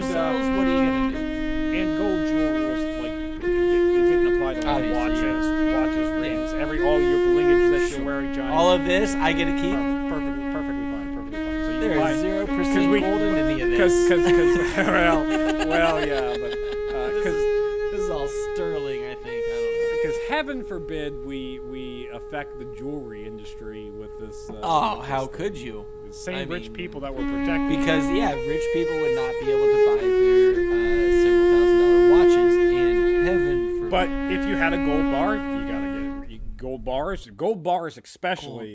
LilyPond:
\new Staff \with { instrumentName = "viola" } { \time 4/4 \tempo 4 = 53 c'4 dis'2 f'4 | dis'2 f'4 cis'4~ | cis'2 dis'4 cis'8 dis'8 | f'4 dis'4 gis'2~ |
gis'4 ais'4 gis'2~ | gis'1 | cis'4 ais'4 gis'8 fis'8 f'4~ | f'2 cis'2 | }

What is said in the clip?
uh, sells, what are you gonna do? And gold jewelry was like you, it, it didn't apply to like Obviously, watches, watches, rings, every all your blingage that you're wearing, Johnny. All of this, I get to keep. Perfect, perfectly, perfectly fine, perfectly fine. So you There can buy zero percent gold in any of this. because because well well yeah, but uh, because is this is all sterling. I think I don't know. because heaven forbid we we affect the jewelry industry with this. Uh, Oh, with how this could thing. you? The same I rich mean, people that were protected. Because yeah, rich people would not be able to buy their uh, several thousand dollar watches, and heaven forbid. but if you had a gold bar, you gotta get gold bars, gold bars especially,